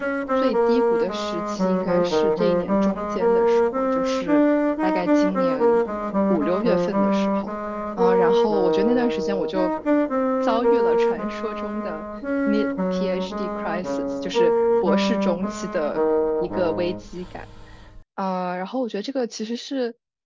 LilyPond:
\new Staff \with { instrumentName = "bassoon" } { \time 4/4 \tempo 4 = 113 cis'8 c'8 ais4 gis4 fis8 f8 | dis8 f8 g8 gis8 ais4 c'4 | d'4 dis'8 d'8 c'8 ais8 gis8 g8 | gis8 f8 g4 gis4 ais4 |
dis2 dis'8 d'8 c'4 | ais4 gis2 cis'4 | fis4 gis4 cis4 ais4 | g4 gis4 dis4 gis,4 | }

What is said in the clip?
最低谷的时期应该是这一年中间的时候，就是大概今年五六月份的时候，嗯，然后我觉得那段时间我就。遭遇了传说中的 mid PhD crisis，就是博士中期的 一个危机感，啊，然后我觉得这个其实是